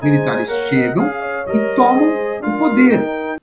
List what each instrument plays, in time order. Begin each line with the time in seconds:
0.00 tuba G#3, trombone D#4, horn C5, trumpet G#5
0.46 tuba A#3, trombone A#4, horn C#5, trumpet F#5
0.73 tuba C4, horn D#5
0.96 tuba C#4, trombone G#4, horn F5, trumpet F5
1.21 horn C#5
1.46 tuba G3, trombone A#4, trumpet D#5
1.92 tuba G#3, trombone G#4, horn C5
2.39 tuba D4, trombone F4, horn A#4, trumpet F5
2.90 tuba D#4, trombone D#4, trumpet G5